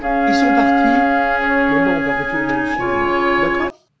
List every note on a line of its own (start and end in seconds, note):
0.00 2.77 C#4
0.00 2.30 C#4
0.00 2.78 G#4
0.00 1.39 F5
1.40 1.84 C#5
1.84 3.69 G#5
2.30 2.76 D#4
2.77 3.70 C#3
2.77 3.70 F4
2.77 3.70 C#5